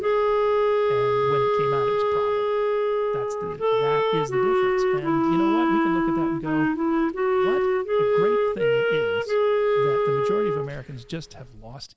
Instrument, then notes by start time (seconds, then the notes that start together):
clarinet
0.00 G#4
3.58 A4
4.28 F#4
5.02 E4
6.41 D#4
6.75 E4
7.13 F#4
7.84 G#4
8.56 A#4
9.26 G#4